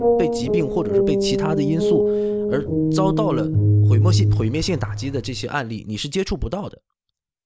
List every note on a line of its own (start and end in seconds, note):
0.00 0.44 A#3
0.46 0.89 G#3
0.89 1.76 G3
1.76 2.65 G#3
2.67 3.53 D#3
3.53 4.41 G#2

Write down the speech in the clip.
被疾病或者是被其他的因素而遭到了毁灭性毁灭性打击的这些案例，你是接触不到的。